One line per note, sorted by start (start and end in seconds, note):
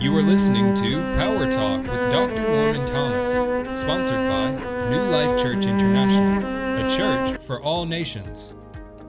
0.00 0.91 G3
0.91 1.84 C4
1.87 2.29 B3
2.29 2.75 A3
2.75 3.65 B3
3.65 4.57 C4
4.63 5.50 B3
5.50 6.41 G3
6.41 7.33 C4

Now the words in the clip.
You are listening to Power Talk with Dr. Norman Thomas, sponsored by New Life Church International, a church for all nations.